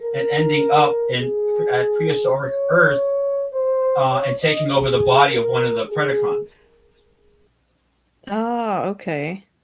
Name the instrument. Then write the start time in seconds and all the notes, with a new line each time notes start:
horn
0.00 A#4
1.17 G#4
2.35 C#5
3.52 C5
4.09 C#5
4.41 D#5
4.71 G#4
5.27 A#4
5.88 G#4